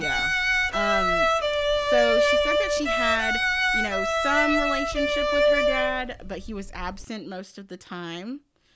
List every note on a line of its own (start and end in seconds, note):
0.00 0.71 F#5
0.72 1.41 E5
1.41 2.82 D5
2.85 3.19 E5
3.19 3.89 F#5
3.90 4.94 E5
4.94 6.00 D5